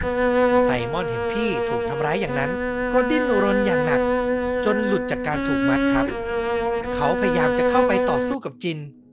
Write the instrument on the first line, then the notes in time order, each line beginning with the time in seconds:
cello
0.02 B3
0.76 A#3
2.27 B3
5.31 C#4
6.10 A#3
6.84 B3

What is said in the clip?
ไซมอนเห็นพี่ถูกทำร้ายอย่างนั้นก็ดิ้นรนอย่างหนักจนหลุดจากการถูกมัดครับเขาพยายามจะเข้าไปต่อสู้กับจิน